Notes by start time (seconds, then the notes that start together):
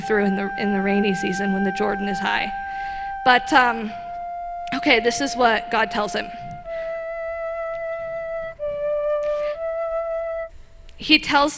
0.00 G5
3.81 F5
6.63 E5
8.58 D5
9.53 E5